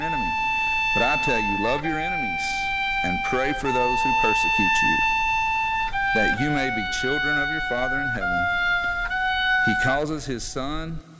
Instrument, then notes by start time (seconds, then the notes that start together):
oboe
0.00 A5
1.83 G5
3.64 A5
5.92 G5
6.37 F#5
8.20 F5
9.09 F#5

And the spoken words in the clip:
enemy. But I tell you, love your enemies and pray for those who persecute you, that you may be children of your Father in heaven. He causes his sun